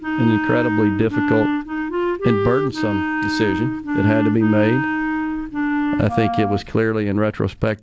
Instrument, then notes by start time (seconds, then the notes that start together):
clarinet
0.00 D#4
1.08 D4
1.64 D#4
1.89 F4
2.18 G4
2.71 D#4
3.83 D4
4.37 D#4
5.50 D4
6.06 A#3